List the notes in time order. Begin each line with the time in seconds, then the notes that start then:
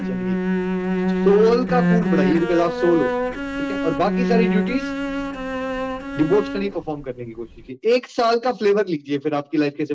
0.00 F#3
1.69 F3
2.03 F#3
2.38 A#3
2.66 B3
3.35 C#4
4.03 F#3
4.68 C#4
5.34 C4
6.01 C#4